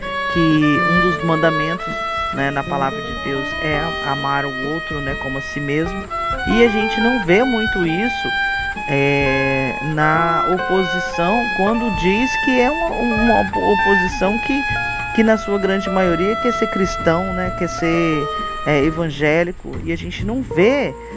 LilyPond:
\new Staff \with { instrumentName = "oboe" } { \time 4/4 \tempo 4 = 101 cis''4 d''4 cis''4 e''4 | dis''1~ | dis''2~ dis''16 e''8 fis''8 g''8.~ | g''16 fis''4 g''4. gis''4~ gis''16~ |
gis''8. e''4 fis''4 gis''4 a''16~ | a''4.~ a''16 gis''4 a''4 gis''16~ | gis''4.~ gis''16 e''2~ e''16~ | e''2 dis''2 | }